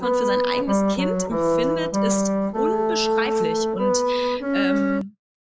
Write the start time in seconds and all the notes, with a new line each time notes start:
0.00 B3
0.66 G3
0.96 F#3
1.29 E3
1.91 G3
2.52 A3
3.76 B3
4.39 C#4